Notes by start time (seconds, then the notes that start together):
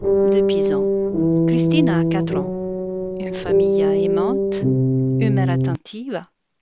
0.02 G3
1.13 E3
2.29 F#3
3.47 G3
4.61 C3